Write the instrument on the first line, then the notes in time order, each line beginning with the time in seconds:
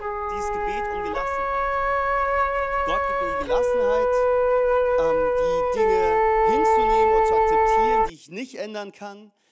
flute
0.00 G#4
1.14 C#5
3.47 B4
5.76 A4